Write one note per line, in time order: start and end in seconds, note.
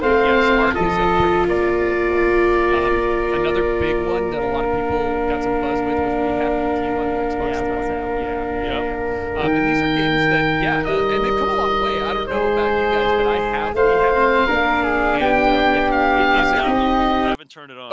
0.00 0.73 A3
0.00 0.74 C4
0.00 0.72 C5
0.00 0.74 F5
0.74 1.46 F3
0.74 4.35 F4
0.74 1.46 A4
0.74 1.47 D#5
1.46 9.39 A#3
1.46 12.30 A#4
1.46 4.35 D5
4.35 9.43 D4
4.35 9.41 F5
9.39 10.84 D#3
9.39 14.13 D#4
9.39 10.84 G5
10.84 12.29 G3
10.84 12.27 D#5
12.27 13.73 G#3
12.27 13.75 G#4
12.27 13.71 C5
13.73 14.45 A3
13.73 14.46 C5
13.73 15.19 F5
14.13 14.48 C4
14.46 15.18 A#3
14.46 16.64 D4
14.46 14.83 A#4
14.83 15.19 G#4
15.18 16.63 B3
15.18 17.35 G4
15.18 15.91 G5
15.91 16.62 F5
16.62 17.35 C4
16.62 17.35 D#4
16.62 17.34 D#5